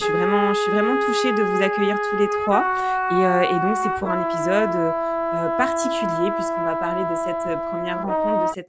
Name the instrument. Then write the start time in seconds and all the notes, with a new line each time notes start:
trombone
0.00 G#4
2.51 F#4
4.05 E4
8.08 D#4